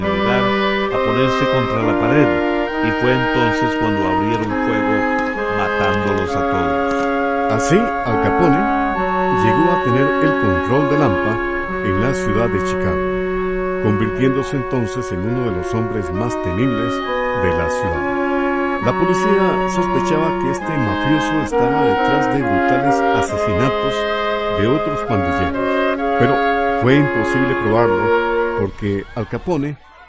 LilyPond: <<
  \new Staff \with { instrumentName = "flute" } { \time 4/4 \tempo 4 = 67 d''4 dis''4 f''4 g''4 | ais''4 gis''2 f''4~ | f''4 fis''4 a''4 gis''4~ | gis''4 ais''2.~ |
ais''2. gis''4~ | gis''4 ais''2 gis''4 | fis''4 f''4 dis''2 | f''8 dis''8 f''4 cis''2 | }
  \new Staff \with { instrumentName = "oboe" } { \time 4/4 b'4 c''4 ais'2~ | ais'4 gis'4 c''4 cis''4~ | cis''1~ | cis''1~ |
cis''2 dis''2 | cis''2. c''4 | ais'4 gis'8 ais'8 c''2 | cis''8 c''8 cis''4 gis'4 ais'4 | }
  \new Staff \with { instrumentName = "clarinet" } { \time 4/4 g'2 f'4 dis'4~ | dis'2 gis'2~ | gis'4 cis'4 fis'2 | f'4 fis'2.~ |
fis'1 | f'4 fis'4 f'4 dis'4 | cis'8 dis'8 f'8 g'8 gis'2~ | gis'8 fis'8 gis'4 f'2 | }
  \new Staff \with { instrumentName = "bassoon" } { \time 4/4 g4 c'4 d'4 dis'4~ | dis'4 c'4 gis4 cis'4~ | cis'4 a8 gis8 fis4 cis'4 | cis4 fis2. |
fis'4 f'4 dis'8 cis'8 b4 | cis'4 fis2 gis4 | ais8 c'8 cis'4 gis2 | cis'2 cis4 ais4 | }
>>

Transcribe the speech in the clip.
el lugar a ponerse contra la pared, y fue entonces cuando abrieron fuego matándolos a todos. Así, Al Capone llegó a tener el control de Lampa en la ciudad de Chicago, convirtiéndose entonces en uno de los hombres más temibles de la ciudad. La policía sospechaba que este mafioso estaba detrás de brutales asesinatos de otros pandilleros, pero fue imposible probarlo porque Al Capone